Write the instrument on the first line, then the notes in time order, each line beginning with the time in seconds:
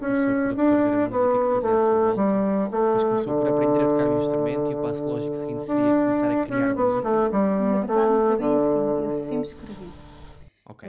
bassoon
0.00 C#4
0.56 D4
1.10 B3
1.61 A3
2.15 G3
2.71 A3
3.25 D3
5.66 D4
6.48 C#4
6.75 B3
7.03 A3
7.31 G3
7.87 A3
8.38 D3